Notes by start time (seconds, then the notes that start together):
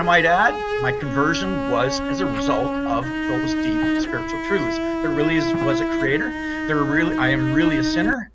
0.00 G#4
1.01 C#4
3.02 D#4
4.05 E4
6.09 D#4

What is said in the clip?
I might add, my conversion was as a result of those deep spiritual truths. There really is, was a creator. There really, I am really a sinner,